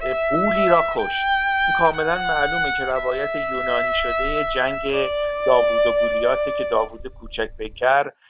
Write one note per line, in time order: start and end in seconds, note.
0.00 0.98 E5
0.98 1.93 G5
1.93 2.92 F#5
2.95 4.92 E5
4.92 6.89 D5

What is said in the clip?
قولی را کشت. این کاملا معلومه که روایت یونانی شده جنگ داوود و گولیاته که داوود کوچک بکر